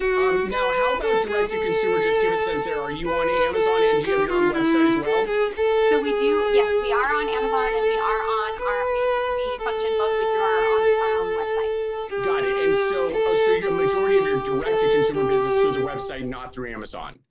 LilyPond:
\new Staff \with { instrumentName = "violin" } { \time 4/4 \tempo 4 = 119 fis'4 b'4 a'8 gis'8 a'4~ | a'2 b'4 a'4 | g'8 f'8 e'4 a'8 gis'8 a'4 | gis'2 a'2~ |
a'4 b'2 a'4~ | a'1 | g'2 a'4 g'4~ | g'4 a'4 g'2 | }